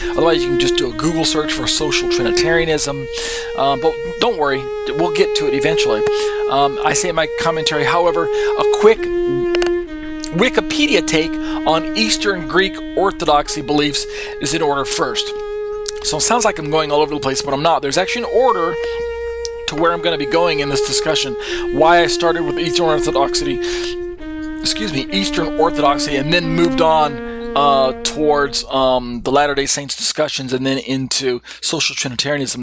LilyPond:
\new Staff \with { instrumentName = "viola" } { \time 4/4 \tempo 4 = 67 f'4 dis'4 f'4 ais'4~ | ais'4 gis'2. | ais'4 gis'4 f'4 dis'4~ | dis'2. gis'4~ |
gis'1 | ais'2 gis'2 | f'2. dis'4 | d'4. c'8 ais2 | }